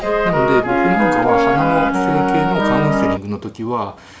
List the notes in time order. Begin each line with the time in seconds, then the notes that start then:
0.00 G#3 G#4 C5 D#5
0.32 F#4 A#4
0.62 C#4 F4 G#4 F5
0.95 B3 D#4
1.23 A#3 C#4 C#5
1.59 G#3 B4
1.92 F#3 A#4 F#5
2.53 G3 D#4 D#5
2.86 C#4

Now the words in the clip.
なので僕なんかは鼻の整形のカウンセリングの時は